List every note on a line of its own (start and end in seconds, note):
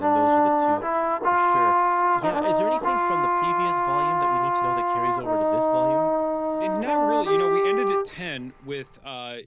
0.00 0.81 D4
0.81 1.21 E4
1.24 2.22 F4
2.22 2.32 D#4
2.33 2.41 D4
2.41 2.82 D#4
2.84 5.24 F4
5.24 6.85 D#4
6.85 7.25 D4
7.26 8.06 G4